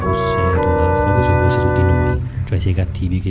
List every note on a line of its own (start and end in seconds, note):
0.00 1.10 F#3
0.00 0.54 E4
0.00 1.11 A#4
0.00 0.55 C#5
0.54 2.17 D4
0.54 2.20 B4
1.11 2.20 B2
1.11 2.21 F#4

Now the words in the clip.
fosse il focus fosse su di noi, cioè sia i cattivi che